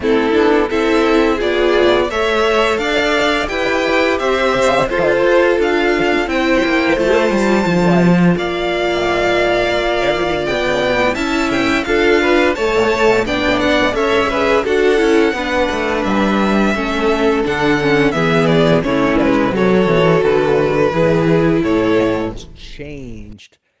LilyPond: <<
  \new Staff \with { instrumentName = "violin" } { \time 4/4 \tempo 4 = 86 a'4 e''4 d''4 e''4 | f''4 g''4 e''4 c''4 | f''4 g''4 a''2 | f''2. g''4 |
a''8 g''8 f''4 a''4 g''8 fis''8 | e''4 fis''2 e''4~ | e''4 fis''4 e''8 d''8 cis''8 b'8 | cis''4 b'2 cis''4 | }
  \new Staff \with { instrumentName = "violin" } { \time 4/4 e'4 a'4 gis'4 cis''4 | d''4 b'4 c''4 a'4~ | a'4 c''2. | d''1 |
e''4 a'8 b'8 cis''4 d''4 | cis''8 b'8 a'4 b'2 | a'2 gis'4 e'4 | a'2 gis'4 a'4 | }
  \new Staff \with { instrumentName = "viola" } { \time 4/4 c'8 d'8 e'4 f'4 a'4~ | a'4 g'2 f'4~ | f'4 e'4 f'2~ | f'1 |
e'4 f'4 a'4 d'4 | a'8 gis'8 fis'8 e'8 d'2 | cis'4 d'8 cis'8 b4 cis'4 | fis'2 e'2 | }
  \new Staff \with { instrumentName = "cello" } { \time 4/4 a8 b8 c'4 b4 a4 | d'4 e'4 c'4 f'4 | d'4 c'8 ais8 a8 g8 f4 | ais2. b4 |
cis'4 d'4 a4 b4 | cis'4 d'8 cis'8 b8 a8 g4 | a4 d4 e4 a8 gis8 | fis8 e8 d4 e4 a,4 | }
>>